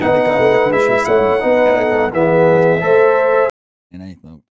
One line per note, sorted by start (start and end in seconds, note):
0.00 0.37 B3
0.00 0.71 D#4
0.00 1.06 B4
0.00 0.71 F#5
0.38 0.69 A3
0.69 1.04 G#3
0.69 1.39 E4
0.69 1.05 E5
1.05 1.42 A3
1.05 1.42 C#5
1.05 2.10 F#5
1.39 2.12 B3
1.39 2.10 D#4
1.39 1.76 B4
1.76 2.12 A4
2.12 2.81 E3
2.12 2.80 B3
2.12 2.82 G#4
2.12 3.50 E5
2.80 3.50 A3
2.80 3.50 A4
2.80 3.50 C5